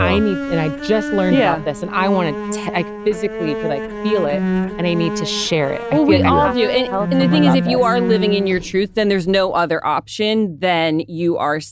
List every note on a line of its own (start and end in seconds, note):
0.00 0.78 C#4
0.78 1.55 D4
1.55 3.11 G#3
3.11 3.89 A3
3.89 4.28 G#3
4.31 4.68 F#3
4.68 5.45 G#3
5.45 6.22 A#3
6.22 6.98 B3
6.98 7.76 F3
7.79 8.57 F#3